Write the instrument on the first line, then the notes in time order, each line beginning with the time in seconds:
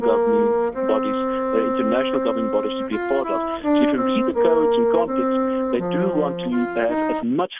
bassoon
0.00 A#3
0.73 C4
2.91 F4
3.23 E4
3.62 D4
3.96 C4
4.34 A#3
5.06 C4
5.78 F3
6.51 F4
6.88 D#4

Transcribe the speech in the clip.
governing bodies, uh, international governing bodies to be a part of. So if you read the codes in context, they do want to have as much